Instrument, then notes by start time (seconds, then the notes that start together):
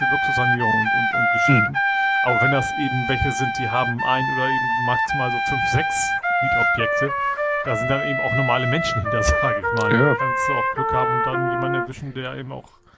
trumpet
0.00 G5
0.59 A5
0.85 G5
1.12 F5
1.73 G5
2.27 F5
2.53 G5
3.98 A5
5.08 G5
6.22 F5
6.78 D5
7.07 C#5
7.37 D5
7.65 E5
9.04 D5
9.62 A#4
10.18 C5
10.76 A4
11.33 F4